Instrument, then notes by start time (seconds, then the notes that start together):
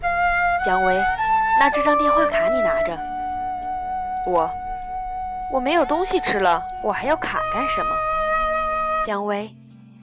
flute
0.02 F5
0.58 F#5
1.16 A5
1.72 D5
2.30 E5
2.88 F#5
7.34 D#5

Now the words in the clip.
姜薇，那这张电话卡你拿着。我，我没有东西吃了，我还要卡干什么？姜薇，